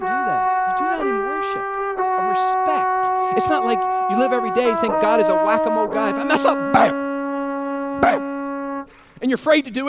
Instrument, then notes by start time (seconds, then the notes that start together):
trombone
0.00 F#4
1.00 G4
1.97 F#4
4.64 E4
4.90 D#4
5.92 C#4